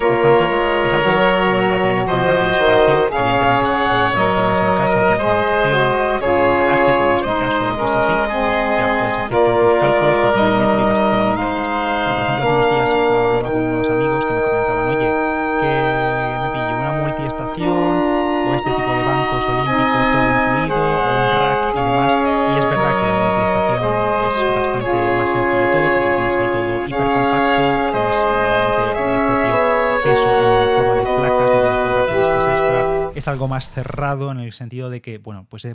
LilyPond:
<<
  \new Staff \with { instrumentName = "violin" } { \time 4/4 \tempo 4 = 58 cis''2 dis''4 f''8 fis''8 | dis''2 cis''4 dis''4~ | dis''4 d''4 dis''4 f''4~ | f''4 g''2.~ |
g''4 ais''2 gis''4 | fis''4 f''8 dis''2~ dis''8 | cis''2 f''4 dis''4 | e''4 fis''4 dis''4 e''4 | }
  \new Staff \with { instrumentName = "oboe" } { \time 4/4 ais'2 c''4 cis''4~ | cis''8. ais'16 c''4 gis'4 c''8 ais'8 | gis'4 ais'2 c''4 | ais'1~ |
ais'2 dis''2 | c''4 cis''2 c''4 | gis'2 cis''4 c''4 | cis''2 b'2 | }
  \new Staff \with { instrumentName = "saxophone" } { \time 4/4 f'4 fis'2 gis'4 | ais'4 gis'8 fis'8 f'4 dis'8 cis'8 | c'4 f'4 dis'2 | d'4 dis'2.~ |
dis'4 f'4 fis'4 dis'4 | gis'2 ais'4 gis'8 fis'8 | f'2 gis'2~ | gis'4 fis'2 g'4 | }
  \new Staff \with { instrumentName = "bassoon" } { \time 4/4 ais8 gis8 fis4 f8 dis8 cis4 | fis4 gis4 cis4 gis4~ | gis4 ais8 gis8 g4 gis4 | ais4 dis2. |
dis'4 d'4 dis'4 c'4 | gis4 cis'4 fis4 gis4 | cis2 cis'4 gis4 | cis'8 b8 ais4 b4 e4 | }
>>